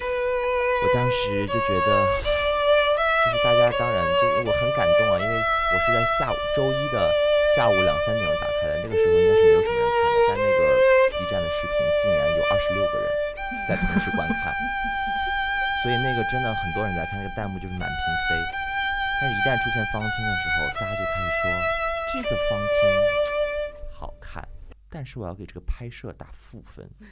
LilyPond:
\new Staff \with { instrumentName = "violin" } { \time 4/4 \tempo 4 = 81 b'2 cis''4 d''4 | e''8 d''8 cis''4 d''4 e''4~ | e''8 d''2.~ d''8 | a'4 ais'4 c''4 d''4~ |
d''2 g''2~ | g''1 | fis''4 g''2 fis''4 | e''2 d''2 | }